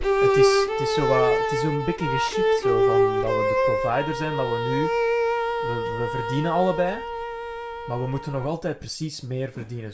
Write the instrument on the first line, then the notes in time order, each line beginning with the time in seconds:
violin
0.02 G4
0.67 A4
1.98 A#4
2.32 A4
2.62 G4
3.26 C5
3.91 A#4